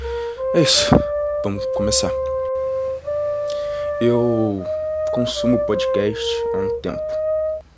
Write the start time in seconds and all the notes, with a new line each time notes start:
0.00 A#4
0.37 C5
0.74 D5
1.54 C5
3.03 D5
4.57 D#5
5.34 D5
5.71 C5
6.04 A#4
6.85 D#5